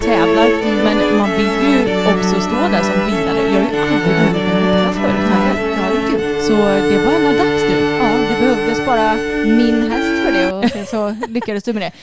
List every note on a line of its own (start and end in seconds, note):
0.00 0.60 A3
0.00 0.63 E4
0.00 0.92 A4
0.00 0.61 C#5
0.60 1.22 B3
0.60 1.24 D4
0.60 1.23 D5
0.93 1.24 G#4
1.23 1.54 A3
1.23 1.85 C#4
1.23 2.47 A4
1.23 1.85 E5
1.55 1.85 G3
1.85 2.47 F#3
1.85 3.09 D4
1.85 2.16 D5
2.16 3.71 E5
2.49 3.11 G3
2.49 3.09 B4
3.09 3.73 A3
3.09 3.70 C#4
3.09 4.95 A4
3.70 4.03 D3
3.70 4.01 D4
3.70 4.33 F#5
4.03 4.31 E3
4.03 4.34 C#4
4.31 4.93 F#3
4.31 5.58 D4
4.31 4.95 D5
4.95 5.57 G3
4.95 5.55 B4
4.95 6.17 E5
5.55 6.19 A3
5.55 6.21 C#4
5.55 10.50 A4
6.17 9.28 D3
6.17 9.90 D4
6.17 9.88 F#5
9.29 9.90 D4
9.90 10.51 C#4
9.90 10.51 E4
9.90 10.51 G5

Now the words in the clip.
tävlar. Men man vill ju också stå där som vinnare. Jag har ju aldrig vunnit en hoppklass förut heller. Nej, det har du inte gjort. Så det var ena dags nu. Ja, det behövdes bara min häst för det och sen så lyckades du med det.